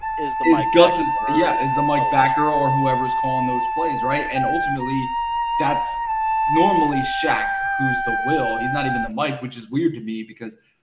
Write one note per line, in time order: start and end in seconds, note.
0.00 4.34 A5
4.34 4.77 G5
4.78 6.07 A#5
6.07 6.91 A5
6.91 9.08 G5